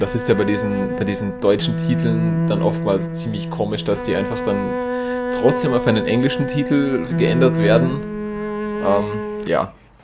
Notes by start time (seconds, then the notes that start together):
0.03 B3
1.58 E3
3.94 B3
7.10 E3
7.88 G#3